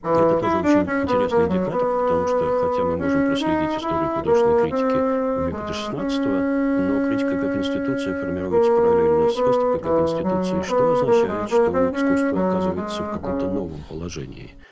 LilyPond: \new Staff \with { instrumentName = "bassoon" } { \time 4/4 \tempo 4 = 141 e4 e'8 d'8 cis'8 b8 ais8 fis8 | b2. cis'4 | dis'4 e'4 ais4 c'4~ | c'4 gis4 cis'2~ |
cis'1 | ais2 b4 e4 | fis4 b4 ais8 gis8 ais8 c'8 | cis'4 fis4 gis4 cis4 | }